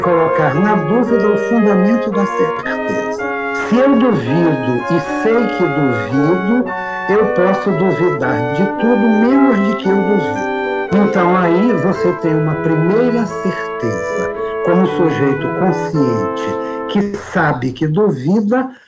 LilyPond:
<<
  \new Staff \with { instrumentName = "trumpet" } { \time 4/4 \tempo 4 = 113 cis''2 dis''2 | cis''4 dis''4 f''4 cis''4 | gis''2 f''4. fis''8~ | fis''8 a''4 d''4 e''4 fis''8~ |
fis''8 g''4 e''4 fis''4 g''8~ | g''8 fis''8 f''8 e''8 d''8 c''8 b'4~ | b'4 cis''4 d''4 cis''4 | b'2 a'2 | }
  \new Staff \with { instrumentName = "horn" } { \time 4/4 ais'8 c''8 cis''2 c''4 | ais'4 gis'2.~ | gis'4 cis''2.~ | cis''4. b'4 a'4.~ |
a'8 g'2 a'4 g'8~ | g'8 c''4 b'4 a'4 gis'8~ | gis'4 a'4 b'4 a'4~ | a'4 gis'4 e'2 | }
  \new Staff \with { instrumentName = "trombone" } { \time 4/4 f'4 gis'4 ais'4 gis'4 | f'4 dis'4 cis'2 | dis'4 f'8 fis'8 gis'4. cis'8~ | cis'8 fis'2 e'4 d'8~ |
d'4. c'4 d'4.~ | d'8 c'8 d'8 e'2~ e'8~ | e'1 | fis'4 e'8 d'8 c'2 | }
  \new Staff \with { instrumentName = "tuba" } { \time 4/4 ais4 f4 g4 gis4 | ais4 c'4 cis'2 | c'4 cis'8 d'4 cis'8 b8 a8 | gis8 fis4 b4 cis'4 d'8~ |
d'8 b4 c'2~ c'8 | b8 a4 gis4 a4 e8~ | e4 a4. gis8 a4 | d4 e4 a2 | }
>>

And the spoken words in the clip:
colocar na dúvida o fundamento da certeza. Se eu duvido e sei que duvido, eu posso duvidar de tudo menos de que eu duvido. Então aí você tem uma primeira certeza, como sujeito consciente que sabe que duvida,